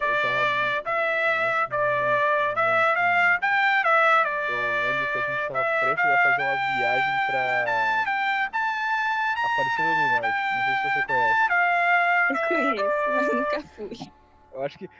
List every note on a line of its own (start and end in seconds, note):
0.00 0.84 D5
0.85 1.70 E5
1.70 2.55 D5
2.55 2.95 E5
2.95 3.38 F5
3.41 3.84 G5
3.84 4.24 E5
4.24 5.52 D5
5.53 5.96 E5
5.96 6.38 F5
6.38 7.66 G5
7.66 8.06 A5
8.06 8.48 G5
8.52 9.36 A5
9.36 9.77 A#5
9.77 10.20 A5
10.22 11.07 G5
11.08 11.49 A5
11.49 12.33 F5
12.33 12.76 E5
12.77 13.62 D5